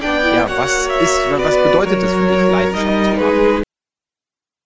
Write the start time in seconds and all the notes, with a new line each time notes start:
0.00 B3 D4 D5 G5
0.23 E4
0.46 A#3 F#4 C#5 F#5
0.88 E5
1.35 B3 B4 D5
1.83 F#3 A#4 C#5
2.73 G3 D#4 D#5
3.16 G#3 G#4 B4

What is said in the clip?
ja, was ist, was bedeutet es für dich, Leidenschaft zu haben?